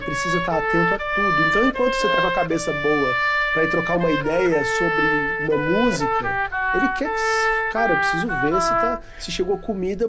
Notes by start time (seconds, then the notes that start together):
0.00 C#5
0.50 A4
0.98 D5
1.73 C5
2.49 D5
3.99 C5
4.23 A#4
4.50 A4
5.50 B4
5.99 A4
6.22 G4
6.51 F#4
7.04 A4
7.75 G4
8.28 F#4
8.50 E4